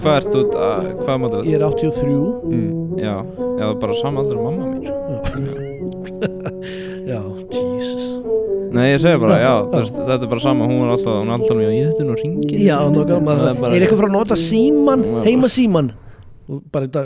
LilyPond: \new Staff \with { instrumentName = "tuba" } { \time 4/4 \tempo 4 = 124 fis8 gis8 ais8 fis8 b8 ais8 gis8 ais8 | b4 e4 fis4 b4 | ais8 gis8 ais8 c'8 cis'4 cis4 | fis2.~ fis8 b8~ |
b4 a8 g8 fis8 e4 b8~ | b8 cis'4 d'4 g4 a8~ | a4. d4 d'4 cis'8 | b8 a8 g8 e8 a2 | }